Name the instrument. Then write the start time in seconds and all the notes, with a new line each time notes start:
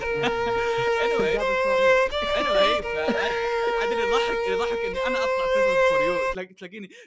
violin
0.00 A#4
1.38 C5
2.11 D5
2.82 A#4
4.93 C5